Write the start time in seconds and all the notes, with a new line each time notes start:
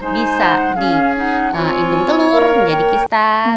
0.00 G#3 D#4 C5 G#5
0.38 F#5
0.75 C#4 G#4 F5
1.15 D#4 F#5
1.53 C4 F4 C#5 G#5
2.30 A#3 A#4 F5
2.70 G5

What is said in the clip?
bisa di uh, indung telur menjadi kista,